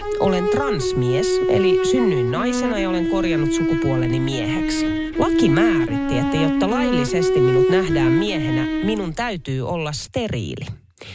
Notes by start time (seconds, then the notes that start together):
0.00 G#4
0.78 F#4
2.35 B3
2.76 E4
4.31 D#4
5.15 E4
5.88 C#4
6.69 B3
7.07 F#4
7.87 E4
8.28 D#4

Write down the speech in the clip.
Olen transmies, eli synnyin naisena ja olen korjannut sukupuoleni mieheksi. Laki määritti, että jotta laillisesti minut nähdään miehenä, minun täytyy olla steriili.